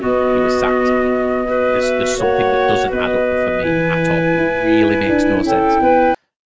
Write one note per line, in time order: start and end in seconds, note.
0.00 1.45 B3
0.00 2.18 B3
0.00 1.45 F#4
0.00 1.80 D#5
1.46 3.64 F#4
1.46 2.18 B4
1.80 2.16 E5
2.18 2.90 A#3
2.18 2.89 C#5
2.18 2.91 F#5
2.89 3.64 B3
2.89 5.42 B4
2.89 3.61 D#5
3.61 4.36 E3
3.61 6.15 E4
3.61 5.42 G#5
4.36 5.08 E4
5.08 5.44 D4
5.44 5.80 C#4
5.44 5.81 A4
5.44 6.15 G5
5.80 6.15 B3
5.80 6.15 B4